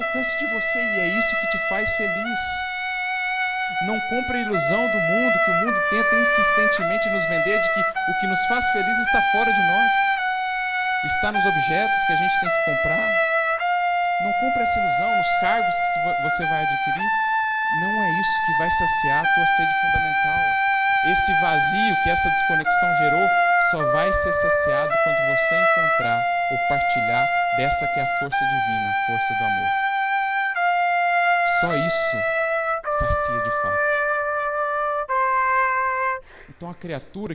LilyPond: \new Staff \with { instrumentName = "trumpet" } { \time 4/4 \tempo 4 = 53 e''2 fis''2 | e''4 d''4 e''4 fis''4 | g''4 fis''4 g''4 e''4 | f''2~ f''8 g''8 a''4~ |
a''4 g''2. | f''4 d''4 e''4 f''4~ | f''4 g''2 f''4 | e''4 d''2 c''4 | }